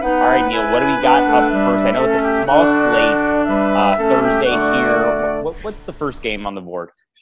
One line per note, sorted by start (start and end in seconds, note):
0.00 0.51 B3
0.00 0.50 D#4
0.00 1.97 B4
0.00 0.51 F#5
0.51 1.00 E4
0.51 0.98 E4
0.51 1.01 G#5
0.98 1.26 B3
0.98 1.97 D4
0.98 1.48 F#5
1.26 1.51 A3
1.48 1.96 G3
1.48 2.47 E5
1.96 2.46 A3
1.96 2.49 C#4
1.96 2.22 A4
2.23 2.46 G4
2.46 3.47 D3
2.46 3.96 D4
2.46 3.45 F#4
2.46 3.44 D5
3.44 3.97 G3
3.44 3.97 B4
3.44 4.43 E5
3.96 4.47 A3
3.96 4.46 C#4
3.96 4.22 A4
4.23 4.43 G4
4.43 5.47 D3
4.43 5.47 A3
4.43 5.43 F#4
4.43 5.46 D5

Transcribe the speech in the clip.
All right, Neil, what do we got up first? I know it's a small slate uh, Thursday here. What, what, what's the first game on the board?